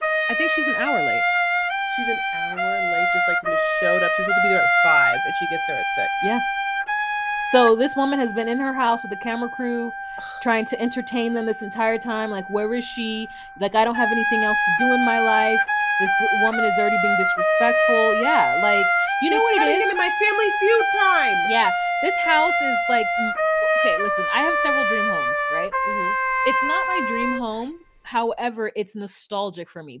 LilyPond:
\new Staff \with { instrumentName = "trumpet" } { \time 4/4 \tempo 4 = 70 dis''4 f''4 g''4 f''4 | dis''4 f''4 g''2 | gis''4 g''2.~ | g''1~ |
g''16 gis''4 g''4 gis''8 g''8 f''8.~ | f''16 dis''4 f''4 g''4 gis''8.~ | gis''16 g''4 f''2 dis''8. | d''2 c''2 | }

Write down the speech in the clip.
I think she's an hour late. She's an hour late, just like and just showed up. She was supposed to be there at five, and she gets there at six. Yeah. So this woman has been in her house with the camera crew trying to entertain them this entire time. Like, where is she? Like, I don't have anything else to do in my life. This gr- woman is already being disrespectful. Yeah. Like, you know what it is? into my family feud time. Yeah, this house is like m- okay, listen, I have several dream homes, right? Mhm. It's not my dream home. However, it's nostalgic for me.